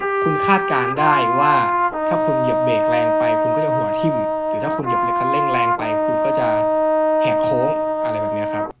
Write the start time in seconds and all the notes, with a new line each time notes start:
0.00 G4
0.96 F4
1.92 D#4
4.83 F4
5.78 D#4